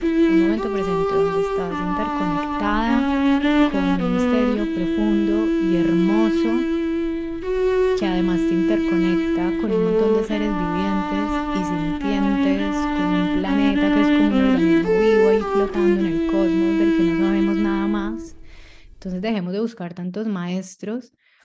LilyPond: \new Staff \with { instrumentName = "viola" } { \time 4/4 \tempo 4 = 105 e'4 g'2 d'4~ | d'4 cis'4 d'8 cis'8 b4 | e'1~ | e'4 fis'4 e'2~ |
e'4 a4 d'2~ | d'4 cis'4 d'4. cis'8 | d'4 c'8 e'8 a'4 g'8 f'8 | e'1 | }